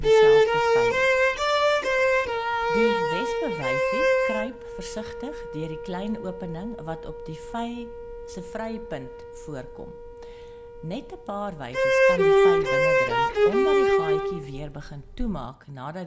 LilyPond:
\new Staff \with { instrumentName = "violin" } { \time 4/4 \tempo 4 = 133 a'4 ais'4 c''4 d''4 | c''4 ais'2. | c''2 ais'2~ | ais'1~ |
ais'1~ | ais'1~ | ais'2 c''4 g'4 | c''4 ais'8 gis'8 g'2 | }